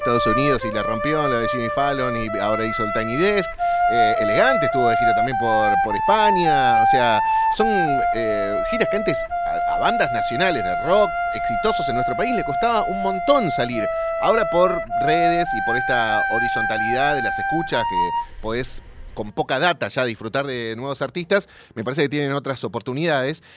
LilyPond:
\new Staff \with { instrumentName = "flute" } { \time 4/4 \tempo 4 = 105 d''4 c''16 d''2~ d''8. | e''2~ e''16 f''4 e''8.~ | e''16 f''4 g''4 a''4 g''8.~ | g''16 a''4 g''8 f''8 e''4.~ e''16~ |
e''16 f''2.~ f''8.~ | f''1 | e''2 f''4 g''4~ | g''2. ais''4 | }